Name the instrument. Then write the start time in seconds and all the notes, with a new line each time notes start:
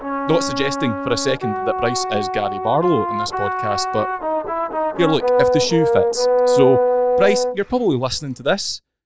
trombone
0.00 C#4
1.41 F#4
2.81 F4
3.32 F#4
4.21 D#4
4.47 E4
4.71 D#4
4.95 C#4
5.21 B3
5.67 A#3
6.14 B3